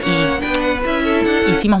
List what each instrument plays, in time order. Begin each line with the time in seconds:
0.00 cello A#3, viola C#4, violin C#5 F#5
0.39 cello B3, viola D4, violin B4 G5
0.60 violin F#5
0.84 cello C#4, viola E4, violin E5
1.03 violin A4
1.24 cello D4, violin F#5
1.42 cello C#4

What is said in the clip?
y hicimos